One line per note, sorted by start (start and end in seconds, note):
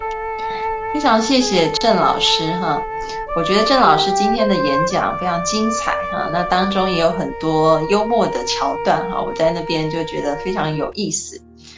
0.00 1.34 A4
1.38 1.63 G#4
1.63 3.27 A4
3.27 3.81 D5
3.82 4.37 G4
4.37 4.89 C5
4.89 7.08 D5
7.09 10.90 A#4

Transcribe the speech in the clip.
非常谢谢郑老师哈，我觉得郑老师今天的演讲非常精彩哈，那当中也有很多幽默的桥段哈，我在那边就觉得非常有意思。